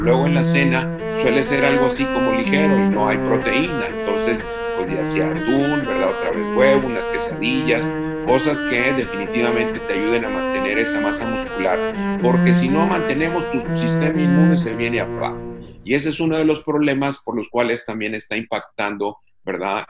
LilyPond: \new Staff \with { instrumentName = "cello" } { \time 4/4 \tempo 4 = 123 e2 a4 b4 | c'4 g4 c4 c'8 ais8 | a4 ais4 dis4 dis'8 d'8 | c'8 ais8 gis4 ais4 dis4~ |
dis4 dis'8 d'8 c'8 ais8 a4 | ais4 c'4 d'4 c'8 ais8 | a8 g8 f4 g8 a8 ais4 | e4 f4 ais,2 | }